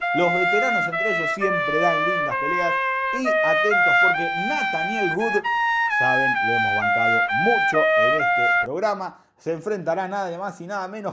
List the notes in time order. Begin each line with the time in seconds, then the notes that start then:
0.01 F5
0.91 E5
1.40 D5
2.30 C5
3.24 D#5
3.70 F5
4.13 G5
5.18 G#5
5.43 A#5
5.89 G#5
6.35 G5
6.81 F5
7.28 G5
7.73 D#5
8.19 F5